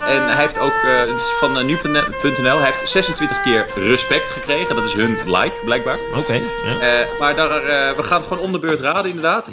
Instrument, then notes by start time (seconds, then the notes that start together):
oboe
0.00 D4
0.54 A4
1.06 A#4
1.59 C5
1.83 D5
2.11 C5
2.90 B4
3.16 G4
3.67 C5
4.46 A#4
5.00 A4
5.25 A#4